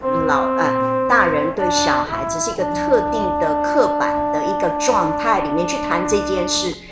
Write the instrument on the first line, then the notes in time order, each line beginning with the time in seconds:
trombone
0.01 C4
1.57 D4
2.07 E4
2.57 D4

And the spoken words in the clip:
老呃，大人对小孩只是一个特定的刻板的一个状态里面去谈这件事，